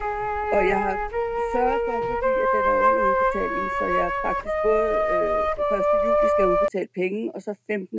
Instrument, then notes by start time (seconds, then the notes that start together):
flute
0.00 G#4
1.11 A#4
2.21 C5
3.30 C#5
4.44 D#5
5.57 D5